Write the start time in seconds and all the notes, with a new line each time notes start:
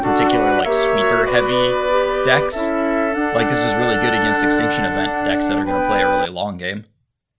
0.00 D4 F#4 A4 F#5
0.30 B4
0.64 A#3 G4 C#5 E5
0.96 F#4
1.24 B3 B4 D5
1.89 G4
2.52 C#4 E4 A4 E5
3.11 D4 F#5
4.40 D3
5.03 D4
5.65 B3 B4 G5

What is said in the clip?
particular like sweeper heavy decks. Like this is really good against extinction event decks that are going to play a really long game.